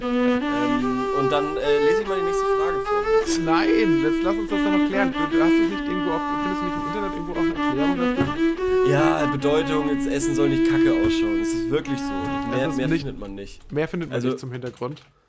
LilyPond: \new Staff \with { instrumentName = "viola" } { \time 4/4 \tempo 4 = 147 b4 d'4 g'2 | a'4 g'2 gis'8 a'8 | e'2. d'4 | c'8 d'8 e'4 d'2~ |
d'2 e'8 d'8 cis'8 b8 | cis'16 d'16 e'8 fis'4 e'8 d'8 cis'4~ | cis'4 e'2.~ | e'4 cis'2. | }